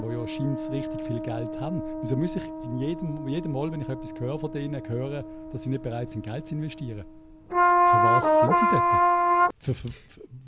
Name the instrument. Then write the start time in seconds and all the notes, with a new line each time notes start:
trombone
0.00 D#4
7.50 F4
8.23 D#4
8.50 F4